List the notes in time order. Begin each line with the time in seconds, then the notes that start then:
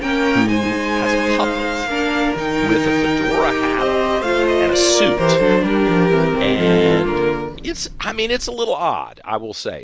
0.00 A#3 C#4 A#4 G5
0.45 G#3 D#4 C5 G#5
1.39 F5
1.84 A#3 D4 A#4
2.35 D#3 D#4 G5
3.29 D#4 G4
3.77 C4 C5 D#5
4.20 A3 F4 F5
4.47 D#5
4.70 A#3 D5
4.91 A#4
5.17 E3 G4 C5
5.38 F#3 D4 A4
5.62 G3 G4 A#4
5.88 F3
6.10 E3 C4
6.36 C3
6.56 F3 F4 A4
6.81 E3
7.03 D3 A#3 A#4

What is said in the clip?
who has a puppet with a fedora hat on and a suit, and it's I mean it's a little odd, I will say.